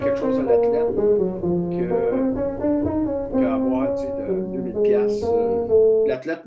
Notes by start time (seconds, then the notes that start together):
0.00 C#4
0.22 C4
0.46 A#3
0.96 G#3
1.17 F#3
1.42 F3
1.90 A#3
2.10 C4
2.35 C#4
2.60 D4
2.85 D#4
3.05 C#4
3.32 C4
3.79 C#4
4.26 F#3
4.74 G#3
5.22 A#3
5.68 A3